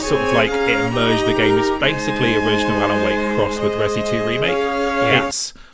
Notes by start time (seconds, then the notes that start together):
0.00 G#4 C#5 G#5
0.06 C4
0.46 C#4 F5 A#5
0.91 D#4 G4 D#5
1.35 A#4
1.80 G#3 D#4 C5 G#5
3.56 G#4 D#5
4.42 C#4 C#5 F5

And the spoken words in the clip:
sort of like it emerged the game is basically original Alan Wake cross with Resi 2 remake. Yeah. It's